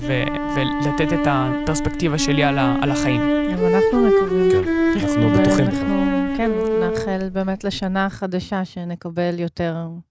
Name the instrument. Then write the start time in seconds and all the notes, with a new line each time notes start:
viola
0.00 D4
2.15 C#4
2.85 D4
3.57 A4
3.93 G4
4.27 F#4
4.64 E4
4.99 D4
5.69 C#4
6.42 A3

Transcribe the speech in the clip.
ו, ולתת את הפרספקטיבה שלי על, ה, על החיים. גם אנחנו מקווים. כן, אנחנו בטוחים בכך. כן, נאחל באמת לשנה החדשה שנקבל יותר